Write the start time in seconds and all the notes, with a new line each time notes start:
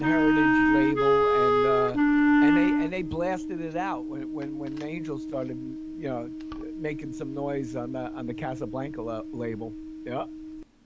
0.00 D#4
0.93 G#4
1.94 D4
2.89 D#4